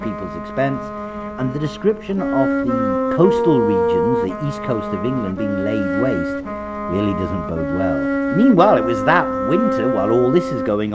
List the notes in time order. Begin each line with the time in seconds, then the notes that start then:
0.00 G#3
2.15 C#4
2.66 C4
3.21 A#3
4.27 G#3
5.35 C#4
6.44 G#3
7.53 C#4
8.56 C4